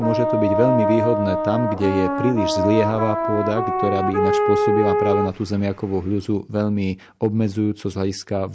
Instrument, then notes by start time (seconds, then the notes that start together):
trombone
0.00 D#4
1.80 C#4
2.34 D#4
2.97 E4
3.55 F#4
4.13 G#4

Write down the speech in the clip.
Môže to byť veľmi výhodné tam, kde je príliš zliehavá pôda, ktorá by ináč pôsobila práve na tú zemiakovú hľuzu veľmi obmedzujúco z hľadiska